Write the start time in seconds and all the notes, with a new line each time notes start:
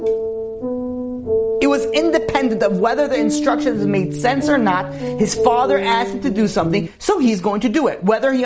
0.00 A3
0.61 B3
1.26 A3
3.13 D4
3.74 D3
4.39 D4
4.70 C#4
5.00 B3
5.35 A3
5.63 G3
6.24 F#3
6.61 E3